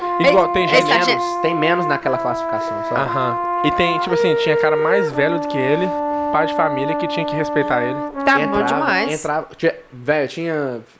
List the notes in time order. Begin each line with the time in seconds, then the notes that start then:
0.00 F4
2.03 E4
3.07 F4
4.08 A#4
5.11 D4
8.13 C#4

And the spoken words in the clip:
Igual, Ei, tem gente... Menos, tem menos naquela classificação, sabe? Aham. E tem, tipo assim, tinha cara mais velho do que ele, pai de família, que tinha que respeitar ele. Tá bom demais. Entrava, tinha, velho, eu tinha